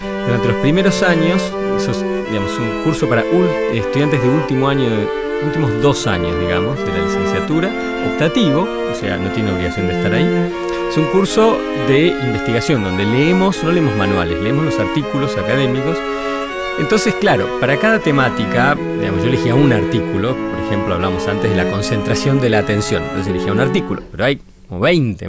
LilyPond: <<
  \new Staff \with { instrumentName = "violin" } { \time 4/4 \tempo 4 = 80 d''2. e''4 | c''4 b'4 a'2 | d''4 e''4 f''4 d''8 dis''8 | f''2 cis''4 dis''4 |
f''4 fis''4 gis''4 cis''4 | dis''4 e''4 fis''4 dis''4 | e''4 b'2 cis''4 | dis''2 e''4 a'4 | }
  \new Staff \with { instrumentName = "violin" } { \time 4/4 b'4 c''4 b'2 | a'4 g'2 f'4~ | f'4 g'4 f'2~ | f'4 a'4 ais'4 gis'4~ |
gis'4 ais'4 gis'4. ais'8 | c''4 cis''2 b'4~ | b'4 gis'2 e'4 | a'4 gis'2 fis'4 | }
  \new Staff \with { instrumentName = "viola" } { \time 4/4 g'4 a'4 g'8 fis'8 e'4~ | e'4 d'2. | a4 ais4 c'4 ais4 | c'4 f'2 dis'4 |
cis'2 dis'4 e'4 | gis'2 fis'2 | b4 e'2 cis'4~ | cis'4 c'4 cis'2 | }
  \new Staff \with { instrumentName = "cello" } { \time 4/4 g4 fis4 g4 gis4 | a4 b8 c'8 d'2 | d4 g4 a4 ais4 | a4 f4 ais4 c'4 |
cis'4 ais4 c'4 cis'4 | gis4 cis'4 ais4 b8 a8 | gis8 fis8 e2 a,4 | gis8 fis8 gis4 cis4 fis4 | }
>>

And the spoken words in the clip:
Durante los primeros años, digamos, un curso para estudiantes de último año últimos dos años, digamos, de la licenciatura, optativo, o sea, no tiene obligación de estar ahí. Es un curso de investigación donde leemos, no leemos manuales, leemos los artículos académicos entonces, claro, para cada temática, digamos, yo elegía un artículo, por ejemplo, hablamos antes de la concentración de la atención, entonces elegía un artículo, pero hay como 20